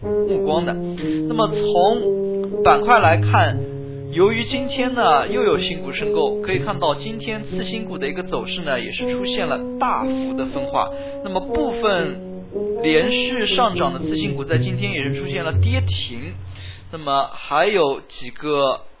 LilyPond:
\new Staff \with { instrumentName = "tuba" } { \time 4/4 \tempo 4 = 120 gis8 g8 f4 dis4 gis4 | g4 gis4 gis,4 cis4~ | cis4 cis'8 c'8 ais8 gis8 fis4 | gis4 cis2 fis4~ |
fis2 b2 | c'4 cis'2 ais4 | fis4 gis8 ais8 b4 fis8 f8 | dis8 cis8 b,4 cis4 fis,4 | }